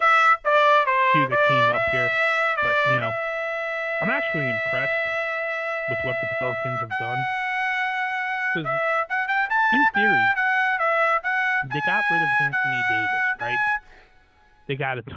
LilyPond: \new Staff \with { instrumentName = "trumpet" } { \time 4/4 \tempo 4 = 139 e''4 d''4 c''4 d''4 | e''2 d''4 e''4~ | e''1~ | e''1 |
fis''1 | e''4 fis''8 g''8 a''4 g''4 | fis''4 e''4 fis''4 gis''4~ | gis''4 fis''2 gis''4 | }